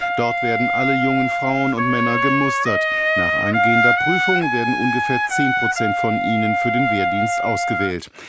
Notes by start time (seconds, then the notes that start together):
0.00 F5
1.76 C#5
2.64 D#5
3.53 F5
3.96 F#5
4.41 G#5
5.30 F#5
5.75 F5